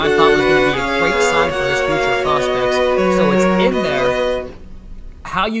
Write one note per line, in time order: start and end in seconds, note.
0.00 0.74 D4
0.00 0.72 F#4
0.00 0.39 A4
0.00 0.76 F#5
0.39 0.76 B4
0.72 1.11 C#4
0.72 1.46 G#4
0.72 1.50 F5
0.78 2.59 C#5
1.11 1.48 B3
1.50 2.23 A#3
1.50 4.47 F#4
1.50 1.87 F#5
1.90 2.24 F5
2.23 2.97 B3
2.23 2.96 D#5
2.59 3.33 B4
2.96 3.71 F#3
2.96 3.70 C#5
3.34 3.71 A#4
3.72 4.46 B3
3.72 4.46 B4
3.72 4.46 D#5